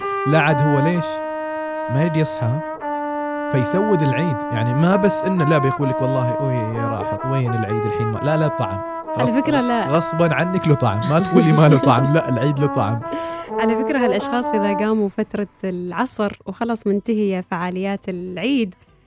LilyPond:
\new Staff \with { instrumentName = "trombone" } { \time 4/4 \tempo 4 = 129 g'4 d'4 dis'2~ | dis'2 d'2~ | d'2~ d'8 dis'4 f'8~ | f'8 dis'2 cis'8 dis'8 e'8 |
fis'8 gis'4 e'2 dis'8~ | dis'8 e'2.~ e'8 | fis'4 e'2 cis'4 | e'4 a4 b8 cis'8 d'4 | }